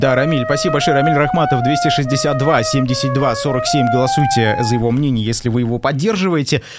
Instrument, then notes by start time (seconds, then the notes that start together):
flute
0.00 D#5
0.79 F5
1.21 F#5
1.60 F5
2.04 D#5
2.86 C#5
3.45 D#5
3.65 F5
4.05 G5
4.43 G#5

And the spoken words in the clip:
Да, Рамиль, спасибо большое. Рамиль Рахматов, 262 72 47. Голосуйте за его мнение, если вы его поддерживаете.